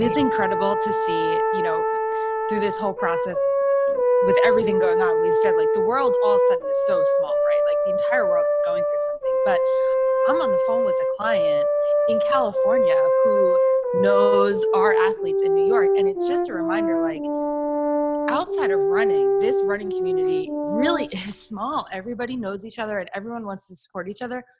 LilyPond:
\new Staff \with { instrumentName = "horn" } { \time 4/4 \tempo 4 = 91 a'1~ | a'8 b'8 cis''4 b'4 a'4~ | a'4 b'4 cis''4 d''4~ | d''2 c''2~ |
c''4 d''2 c''4~ | c''4 b'4 a'4 g'4~ | g'8 f'8 e'4 d'2 | g'2 fis'4 d'4 | }